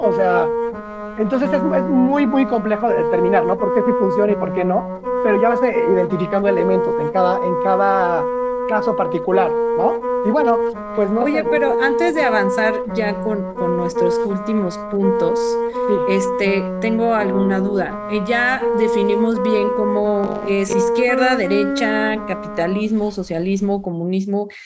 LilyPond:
\new Staff \with { instrumentName = "bassoon" } { \time 4/4 \tempo 4 = 84 ais4 gis4 fis4 gis4 | ais4 b4 fis4 b4 | ais8 gis8 ais4 b2~ | b4 ais4 b8 ais8 gis4 |
ais4 b4 fis4 b8 ais8 | gis4 ais4 b4 fis4 | b,4 gis4 ais4 b4 | gis4 ais8 c'8 cis'4 gis4 | }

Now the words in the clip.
O sea, entonces es, es muy, muy complejo de determinar, ¿no? ¿Por qué sí funciona y por qué no? Pero ya vas identificando elementos en cada, en cada caso particular, ¿no? Y bueno, pues no. Oye, sé. pero antes de avanzar ya con, con nuestros últimos puntos, sí. este, tengo alguna duda. Eh, ya definimos bien cómo es izquierda, derecha, capitalismo, socialismo, comunismo.